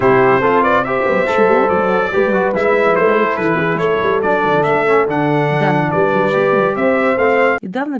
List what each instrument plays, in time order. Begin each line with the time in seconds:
0.00 tuba C3, trombone E4, horn G4, trumpet C5
0.40 tuba C4, trombone F4, horn A4
0.61 horn B4, trumpet D5
0.84 trombone G4, horn C5, trumpet E5
1.05 tuba B3
1.26 tuba A3, trombone A4
1.47 tuba G3
1.68 tuba F#3, trumpet D5
2.11 tuba G3, trombone G4, horn B4
2.33 trombone F#4
2.54 tuba G#3, trombone E4, trumpet E5
2.95 tuba A3, trumpet C5
3.19 horn A4
3.36 tuba E3, trumpet B4
3.57 horn G#4
3.77 tuba A3, horn A4, trumpet C#5
4.02 tuba G3
4.22 tuba F#3, trombone D4, trumpet D5
4.44 tuba D3
4.63 tuba A3, trumpet E5
4.86 trombone C#4
5.07 tuba D3, trombone D4, trumpet F#5
5.91 tuba G3, horn B4, trumpet D5
6.32 trombone G4
6.75 tuba C4, horn C5, trumpet E5
7.17 tuba A3, trombone C4, trumpet F5